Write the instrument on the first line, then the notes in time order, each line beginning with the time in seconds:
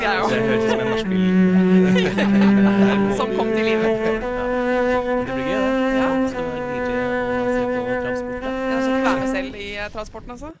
cello
0.00 A3
1.04 F#3
2.11 G3
3.16 A3
4.21 B3
5.27 C4
6.33 B3
8.41 C4